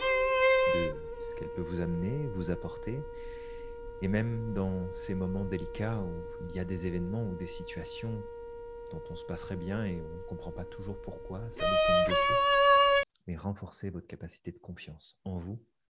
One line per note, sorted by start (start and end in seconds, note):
0.00 0.91 C5
0.91 11.56 A#4
11.59 12.07 D#5
12.10 13.03 C#5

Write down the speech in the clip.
de ce qu'elle peut vous amener, vous apporter, et même dans ces moments délicats où il y a des événements ou des situations dont on se passerait bien et on ne comprend pas toujours pourquoi ça nous tombe dessus, mais renforcez votre capacité de confiance en vous,